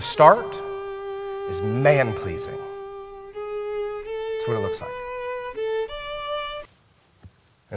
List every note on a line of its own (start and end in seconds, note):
0.00 0.14 A#4
0.14 0.32 G#4
0.36 3.33 G4
3.33 4.05 G#4
4.05 4.79 A4
4.80 5.54 B4
5.55 5.88 A4
5.88 6.62 D5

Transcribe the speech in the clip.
start is man pleasing. That's what it looks like. And